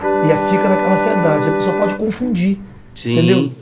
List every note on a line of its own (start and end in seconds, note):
0.00 2.02 G3
0.00 2.00 D4
0.00 2.01 G4
0.00 2.02 B4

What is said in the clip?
E fica naquela ansiedade. A pessoa pode confundir, Sim, entendeu?